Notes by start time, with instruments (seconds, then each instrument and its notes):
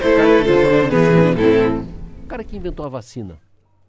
0.00 cello A3, viola E4, violin A4 C5
0.22 violin B4
0.45 cello D3, viola F4, violin C5
0.70 viola D4
0.89 cello E3, viola B3, violin G#4 B4
1.15 viola C4
1.22 viola D4
1.36 cello A2, viola C4, violin E4 A4